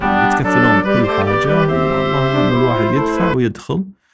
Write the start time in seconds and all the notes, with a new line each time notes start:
0.00 G3 B3 D4 G4
0.42 F#3 D4 A4 D5
0.83 G3 G4 B4
1.03 A3 C5
1.26 B3 D5
1.47 G3 B4
1.67 C4 C5 E5
2.31 D4
2.50 E4 C5
2.73 F4
2.92 A3 E4
3.15 B4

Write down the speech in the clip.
يتكفلون بكل حاجة واللهم انه الواحد يدفع ويدخل